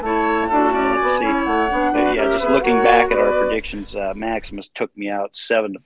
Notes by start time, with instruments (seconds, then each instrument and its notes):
0.00 bassoon A3, clarinet E4, oboe C#5, flute A5
0.48 bassoon D4, clarinet F#4, oboe A4
0.72 bassoon C#4, oboe D5
0.94 flute G#5
1.02 bassoon B3
1.20 bassoon C#4, clarinet E4, oboe C#5
1.44 bassoon A3, flute F#5
1.70 bassoon B3, clarinet D4
1.91 bassoon D4, clarinet F#4, oboe B4
2.16 bassoon C#4, clarinet G4, oboe A#4, flute E5
2.39 bassoon B3, clarinet G#4, oboe B4
2.60 bassoon A#3, clarinet F#4, oboe C#5, flute F#5
3.07 bassoon B3, oboe B4, flute D5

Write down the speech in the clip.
uh, let's see. Uh, yeah, just looking back at our predictions, uh, Maximus took me out seven to